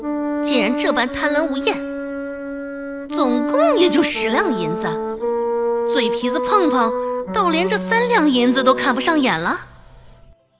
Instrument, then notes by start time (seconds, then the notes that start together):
bassoon
0.00 D4
1.04 C#4
3.08 D4
4.13 A3
5.19 A#3
6.20 B3
7.26 F#3
8.29 B2